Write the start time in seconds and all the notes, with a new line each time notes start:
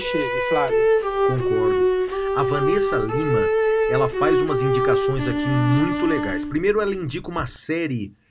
0.00 B4
0.69 A4
1.02 G4
1.39 F#4
2.09 G4
3.08 A4
4.13 F#4
4.48 G4
5.17 D4